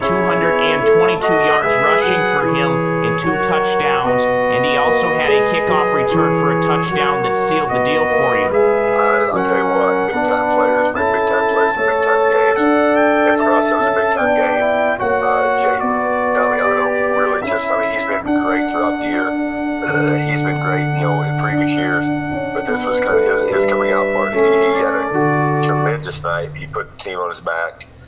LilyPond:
<<
  \new Staff \with { instrumentName = "trumpet" } { \time 4/4 \tempo 4 = 74 cis''4. dis''8 e''8 fis''8 cis''4~ | cis''4 dis''2~ dis''8 cis''8~ | cis''4. dis''4 e''4 fis''8~ | fis''4. a''2 fis''8 |
g''8 a''4 g''4 fis''4 d''8~ | d''4. e''4 fis''4.~ | fis''1~ | fis''4 e''4. d''4. | }
  \new Staff \with { instrumentName = "horn" } { \time 4/4 gis'4 a'4 b'2 | ais'4 b'2.~ | b'8 ais'4 b'2 ais'8~ | ais'8 b'4 a'4 cis''4 d''8~ |
d''8 e''4 d''4 cis''4 b'8~ | b'4. a'2~ a'8~ | a'1 | b'2 a'2 | }
  \new Staff \with { instrumentName = "trombone" } { \time 4/4 e'4. fis'8 gis'2 | fis'2~ fis'8 gis'4.~ | gis'8 fis'2 gis'4 cis'8~ | cis'8 d'4 e'4 a'4.~ |
a'4. d'8 e'8 fis'4.~ | fis'8 g'4 e'4 d'4.~ | d'1~ | d'2 cis'4 fis'4 | }
  \new Staff \with { instrumentName = "tuba" } { \time 4/4 cis'8 b8 a4 gis8 fis8 e4 | fis4 b4 ais8 gis8 fis8 e8~ | e8 fis4 b8 ais8 gis4 fis8~ | fis8 b4 cis'4 a4 d'8~ |
d'4 cis'8 b4 ais4 b8~ | b4. cis'4 d'4.~ | d'8 d2 d'4 cis'8 | b8 a8 g4 a4 d4 | }
>>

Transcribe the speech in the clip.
222 yards rushing for him and two touchdowns. And he also had a kickoff return for a touchdown that sealed the deal for you. I, I'll tell you what, big time players make big time plays in big time games. And for us, that was a big time game. Uh, Jaden Damiano really just, I mean, he's been great throughout the year. Uh, he's been great, you know, in previous years. But this was kind of his, his coming out party. He, he had a tremendous night. He put the team on his back